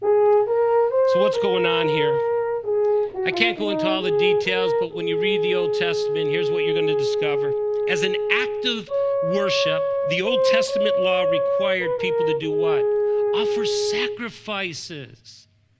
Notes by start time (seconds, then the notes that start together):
0.02 G#4
0.47 A#4
0.90 C5
1.33 A#4
2.63 G#4
3.13 F#4
3.32 F4
3.57 D#4
4.00 G#4
4.45 A#4
4.90 G#4
8.87 C#5
10.22 C5
10.66 C#5
11.80 B4
11.98 A#4
12.42 G#4